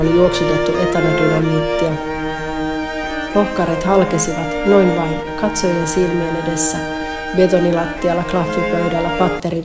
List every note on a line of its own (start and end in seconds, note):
0.00 0.48 A#2
0.00 1.87 F4
0.00 0.95 A#4
0.00 0.74 D5
0.50 0.97 A#3
0.74 0.93 D#5
0.93 1.42 A3
0.93 1.42 C5
0.93 1.40 F5
1.42 1.89 A#3
1.42 3.32 A#4
1.42 1.90 D5
1.87 2.83 D#3
1.87 4.25 D#4
1.87 3.81 G5
2.83 3.07 D#4
3.08 3.32 D4
3.32 3.57 C4
3.32 4.27 C5
3.57 3.81 A#3
3.81 4.28 G#3
3.81 5.24 F5
4.27 5.23 A#3
4.27 5.23 D4
4.27 7.96 A#4
5.25 7.01 D#3
5.25 8.92 D#4
5.25 8.47 G5
7.01 7.72 D#4
7.74 7.98 D4
7.96 8.21 C4
7.96 8.91 C5
8.21 8.44 A#3
8.44 8.90 G#3
8.44 9.40 F5
8.90 9.38 A#3
8.90 9.40 D4
8.90 9.17 A#4
9.17 9.40 G#4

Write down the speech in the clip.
oli juoksutettu etanadynamiittia, Lohkaret halkesivat noin vain katsojien silmien edessä betonilattialla, klaffipöydällä, patterin